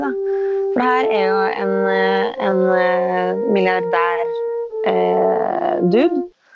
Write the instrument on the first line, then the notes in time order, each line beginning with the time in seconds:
horn
0.00 G4
0.79 A4
1.54 A#4
2.34 C5
3.13 A#4
4.70 A4
5.49 F4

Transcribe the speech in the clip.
da. For det her er jo en, eh, en eh, milliardær eh,